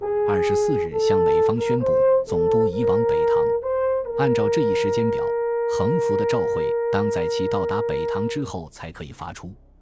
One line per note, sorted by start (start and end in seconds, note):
0.01 0.91 G#4
0.91 1.57 A4
1.57 1.80 A#4
1.80 2.25 C5
2.27 2.72 A4
2.73 3.62 A#4
3.62 4.05 C5
4.05 8.56 A#4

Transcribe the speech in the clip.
二十四日向美方宣布总督移往北塘。按照这一时间表，横幅的召会当在其到达北塘之后才可以发出，